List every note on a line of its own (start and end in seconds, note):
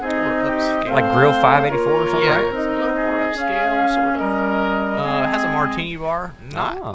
0.00 0.83 C4
0.00 0.84 D#4
0.00 0.42 G#4
0.00 0.88 D#5
0.47 0.85 G4
0.84 1.70 A3
0.84 1.68 C4
0.84 1.67 C5
0.84 1.69 F5
1.67 2.49 A#3
1.67 2.52 F4
1.67 2.92 A#4
1.67 2.53 C#5
2.49 3.33 C4
2.49 3.33 D#4
2.49 3.37 D#5
2.96 4.19 G#4
3.33 5.00 C#4
3.33 4.18 C#4
3.33 4.17 F5
4.17 5.03 G3
4.17 5.02 A#4
4.17 5.83 D#5
5.02 5.87 G#3
5.02 5.86 C4
5.02 5.86 G#4